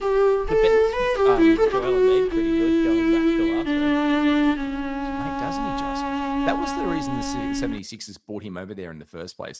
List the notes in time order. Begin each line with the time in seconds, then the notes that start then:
0.00 G4
0.48 A4
0.92 B4
1.15 G4
1.37 E4
1.57 A4
1.71 G4
1.82 F#4
2.31 E4
3.65 D4
4.56 C#4